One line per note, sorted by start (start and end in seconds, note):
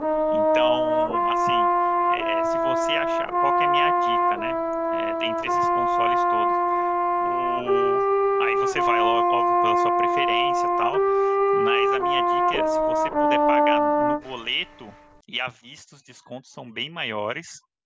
0.00 1.09 D#4
1.12 2.18 F4
2.18 3.27 E4
3.28 4.36 F4
4.36 5.45 E4
5.45 7.64 F4
7.66 8.75 G4
8.75 10.92 F4
10.92 12.00 G4
12.00 12.54 F4
12.56 13.11 D#4
13.12 14.21 D4